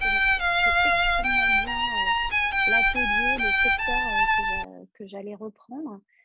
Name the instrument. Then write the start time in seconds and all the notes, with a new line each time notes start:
violin
0.00 G5
0.39 F5
1.23 G5
1.66 A#5
2.31 G#5
2.51 G5
2.95 G#5
3.38 G5
3.78 A5